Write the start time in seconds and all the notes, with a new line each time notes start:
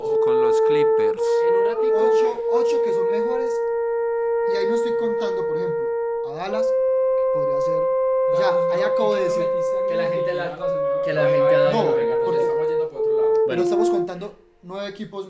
0.00 A4
1.17 A#4
1.75 A4
2.34 A#4
6.48 C5
10.59 C#5
11.17 C5
11.73 A#4
12.95 A4
13.52 F4